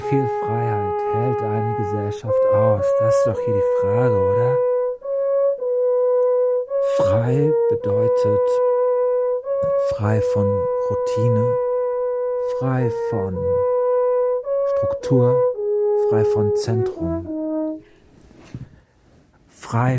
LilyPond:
\new Staff \with { instrumentName = "horn" } { \time 4/4 \tempo 4 = 108 gis'1 | c''4 cis''4 b'2~ | b'4 cis''4 b'2 | cis''4 ais'4 b'2~ |
b'4 cis''4 b'2~ | b'2. ais'4 | b'2 cis''4 b'4 | gis'2 fis'8 e'8 dis'4 | }